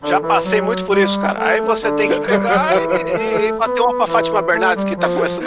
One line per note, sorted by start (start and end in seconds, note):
0.02 0.21 D3
0.21 0.44 E3
0.44 0.89 F#3
0.90 1.35 G3
1.35 1.80 A3
1.81 2.26 D3
2.26 2.49 G3
2.53 2.70 F#3
2.70 3.15 E3
3.15 3.60 A3
3.64 4.06 B3
4.06 4.51 E3
4.52 4.75 A3
4.75 4.96 G3
4.96 5.41 F3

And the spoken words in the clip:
Já passei muito por isso, cara. Aí você tem que pegar e, e bater uma pra Fátima Bernardes, que tá começando